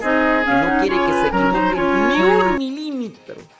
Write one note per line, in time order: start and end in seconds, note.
0.00 0.45 C4
0.00 0.43 D#4
0.00 0.86 G#4
0.00 0.45 D#5
0.43 0.65 C#4
0.43 0.87 C#4
0.43 0.64 F5
0.64 0.87 D#4
0.64 0.85 F#5
0.87 1.30 C#3
0.87 1.30 F4
0.87 1.09 C#5
0.87 1.31 G#5
1.10 1.31 B4
1.30 1.74 F#3
1.30 1.51 C#4
1.30 1.53 A#4
1.30 1.74 A#5
1.51 1.72 D#4
1.51 1.75 C5
1.74 2.16 C#4
1.74 2.17 F4
1.74 2.58 C#5
1.74 2.14 G#5
2.14 2.58 F#3
2.14 2.40 F#4
2.14 2.57 A#5
2.41 2.58 F4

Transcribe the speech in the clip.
que no quiere que se equivoque ni un milímetro,